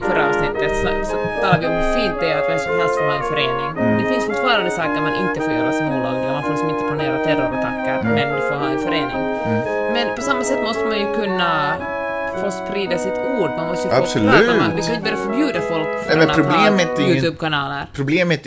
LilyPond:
<<
  \new Staff \with { instrumentName = "trumpet" } { \time 4/4 \tempo 4 = 112 ais'4 dis''4 gis''4 g''4 | f''4. dis''8 cis''4 dis''4 | f''8 fis''8 gis''4 g''4 gis''4~ | gis''4 g''4 gis''8 g''8 f''4 |
g''2 gis''4 e''4~ | e''8 gis''8 a''4 gis''4 fis''4~ | fis''2. gis''4 | fis''8 e''2~ e''8 dis''4 | }
  \new Staff \with { instrumentName = "horn" } { \time 4/4 f'4 ais'4 c''8 d''8 dis''4 | cis''4 c''4 ais'4 gis'4~ | gis'4 ais'2 c''4 | ais'2 dis''8 c''8 d''8 c''8 |
ais'4 gis'8 ais'8 c''4 gis'4 | cis''1 | b'1 | ais'4 b'4 cis''4 b'4 | }
  \new Staff \with { instrumentName = "trombone" } { \time 4/4 d'4 dis'2 gis'4~ | gis'4 f'2 dis'4 | cis'8 dis'8 f'4 dis'2 | f'4 dis'2 ais'8 gis'8 |
g'8 f'8 dis'2 e'8 dis'8 | cis'4 fis'4 e'2 | dis'2. e'8 dis'8 | cis'4 gis'4 fis'2 | }
  \new Staff \with { instrumentName = "tuba" } { \time 4/4 gis4 g4 gis8 ais8 c'4 | cis'4 a4 ais4 c'4 | cis'4 d'4 dis'4 c'4 | d'4 dis'8 d'8 c'4 ais4 |
dis'8 d'8 c'8 ais8 gis4 cis'8 b8 | a8 gis8 fis4 cis'4 fis4 | b2. e4 | fis4 gis4 ais4 b4 | }
>>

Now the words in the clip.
förra avsnittet sna- så talade vi om hur fint det är att vem som helst får ha en förening. Mm. Det finns fortfarande saker man inte får göra som är olagliga, man får liksom inte planera terrorattacker, Mm. men du får ha en förening. Men på samma sätt måste man ju kunna få sprida sitt ord, man måste ju få Absolut. prata, man, vi kan ju inte börja förbjuda folk från men att ha problemet är ju- YouTube-kanaler. Problemet